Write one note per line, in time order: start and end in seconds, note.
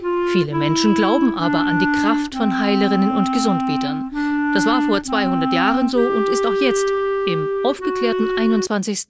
0.00 0.45 F4
0.50 1.38 E4
1.38 2.29 D4
2.31 4.11 C4
4.11 5.02 D4
5.04 5.93 C4
5.93 7.75 G4
7.78 8.67 F#4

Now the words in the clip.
Viele Menschen glauben aber an die Kraft von Heilerinnen und Gesundbetern. Das war vor 200 Jahren so und ist auch jetzt im aufgeklärten 21.